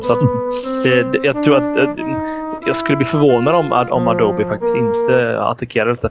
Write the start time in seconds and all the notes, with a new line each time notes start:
0.00 B3
0.62 C4
1.33 D4
1.96 D#4
2.61 E4
3.27 F4
3.94 F3
4.59 A#3